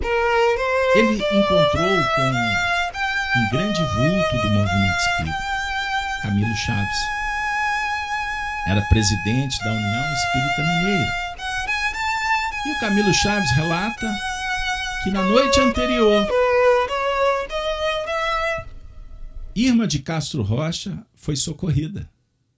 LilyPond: \new Staff \with { instrumentName = "violin" } { \time 4/4 \tempo 4 = 103 ais'4 c''4 d''4 e''4 | f''4 g''4 dis''2 | f''4 g''2 gis''4~ | gis''1~ |
gis''8 f''2. fis''8 | gis''8 a''4 gis''2~ gis''8 | fis''2 cis''4 dis''4 | b'4 cis''4 dis''4 e''4 | }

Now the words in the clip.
Ele encontrou com um grande vulto do movimento espírita, Camilo Chaves. Era presidente da União Espírita Mineira. E o Camilo Chaves relata que na noite anterior, Irma de Castro Rocha foi socorrida